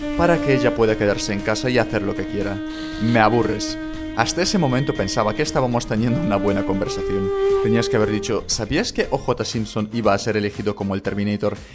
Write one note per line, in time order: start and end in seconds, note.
0.00 0.78 D4
0.80 6.06 D#4
6.07 6.84 D4
6.84 8.40 G4